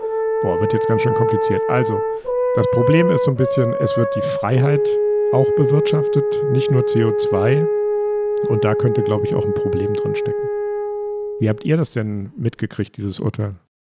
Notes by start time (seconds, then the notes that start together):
0.00 A4
2.24 B4
3.36 C#5
4.49 G#4